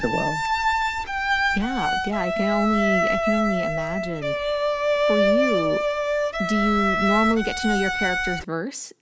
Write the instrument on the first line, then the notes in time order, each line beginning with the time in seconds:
violin
0.00 A5
1.07 G5
1.61 F#5
2.12 E5
4.22 D5
6.32 E5
7.36 F#5